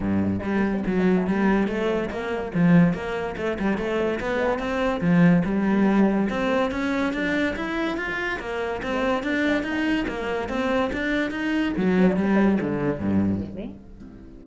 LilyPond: \new Staff \with { instrumentName = "cello" } { \time 4/4 \tempo 4 = 143 g,4 g4 fis4 g4 | a4 ais4 f4 ais4 | a8 g8 a4 b4 c'4 | f4 g2 c'4 |
cis'4 d'4 e'4 f'4 | ais4 c'4 d'4 dis'4 | ais4 c'4 d'4 dis'4 | fis4 g4 d4 g,4 | }